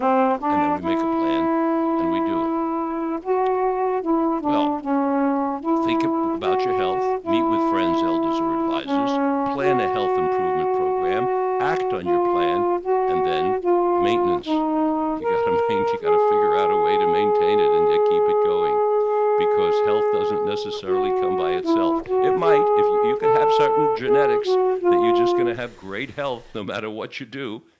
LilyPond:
\new Staff \with { instrumentName = "saxophone" } { \time 4/4 \tempo 4 = 75 c'8 d'8 e'2. | fis'4 e'8 d'8 cis'4 e'4 | fis'4 e'2 cis'4 | fis'2. f'4 |
fis'4 f'4 dis'4 ais'4 | gis'1~ | gis'2 fis'4 e'8 fis'8 | gis'4 a'4 gis'8 fis'8 f'4 | }